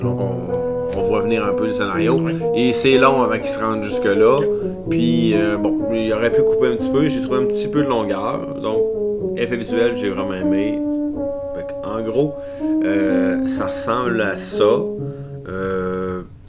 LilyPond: \new Staff \with { instrumentName = "tuba" } { \time 4/4 \tempo 4 = 124 b,4 b4 ais4 b4 | e4 ais4 b4 cis'4 | b8 a8 gis8 fis8 e4 e'8 dis'8 | cis'4 a4 c'4 gis4 |
cis'2 a8 gis8 fis4 | b4 cis'8 d'4. cis'4~ | cis'2 dis'4 c'4 | cis'4 fis4 gis4 cis4 | }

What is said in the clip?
Donc on, on voit venir un peu le scénario. Ouais. Et c'est long avant qu'il se rende jusque-là. Puis, euh, bon, il aurait pu couper un petit peu. J'ai trouvé un petit peu de longueur. Donc, effet visuel, j'ai vraiment aimé. En gros, euh, ça ressemble à ça. Euh,